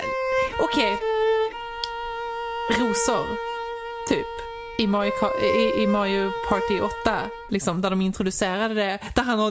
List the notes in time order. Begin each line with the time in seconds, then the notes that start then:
0.00 C5
0.51 A#4
1.00 A4
1.51 A#4
5.00 C5
5.99 A#4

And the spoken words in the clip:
Okej, Okej, rosor, typ. i Mario, i, i Mario Party 8, liksom, där de introducerade det, där han har